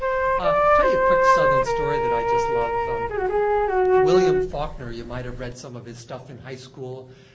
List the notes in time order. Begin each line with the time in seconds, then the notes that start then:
0.00 C5
0.43 D5
0.82 C5
1.65 A#4
3.10 G#4
3.17 F#4
3.29 G#4
3.67 F#4